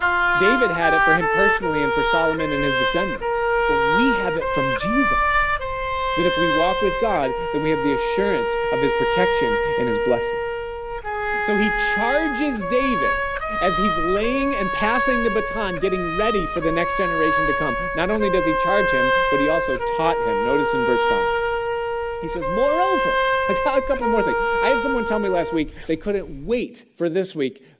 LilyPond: \new Staff \with { instrumentName = "oboe" } { \time 4/4 \tempo 4 = 75 f'4 g'8 a'8 ais'4 c''4 | ais'4. c''8 d''4 c''4~ | c''4 ais'2.~ | ais'4.~ ais'16 gis'2 cis''16~ |
cis''8. dis''4 cis''2 dis''16~ | dis''8. cis''2 c''4~ c''16~ | c''8. ais'2.~ ais'16 | c''2 ais'2 | }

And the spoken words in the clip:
David had it for him personally and for Solomon and his descendants. But we have it from Jesus. That if we walk with God, then we have the assurance of his protection and his blessing. So he charges David as he's laying and passing the baton, getting ready for the next generation to come. Not only does he charge him, but he also taught him. Notice in verse 5. He says, Moreover, I got a couple more things. I had someone tell me last week they couldn't wait for this week